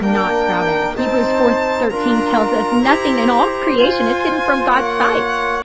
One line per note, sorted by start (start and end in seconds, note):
0.00 0.94 A#3
0.00 0.95 D4
0.00 0.94 A#4
0.00 0.96 G5
0.95 1.92 C4
0.95 1.89 D#4
0.95 1.90 C5
0.95 1.89 A5
1.89 2.79 D4
1.89 2.83 F4
1.89 2.82 A#4
1.89 3.77 A#5
2.79 3.73 E4
2.79 3.77 G4
2.79 4.69 C5
3.77 4.71 F4
3.77 5.62 F4
3.77 4.70 G#5
4.69 5.62 A#3
4.69 5.62 C#5
4.69 5.62 F#5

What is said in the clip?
not proud of. Hebrews 4:13 tells us nothing in all creation is hidden from God's sight.